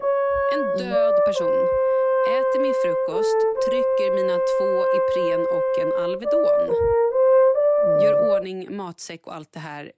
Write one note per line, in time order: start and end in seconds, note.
0.00 0.85 C#5
0.90 1.34 D5
1.34 3.12 C5
3.12 3.55 A4
3.55 6.22 C5
6.23 6.68 D5
6.68 7.11 A#4
7.11 7.55 C5
7.55 8.43 D5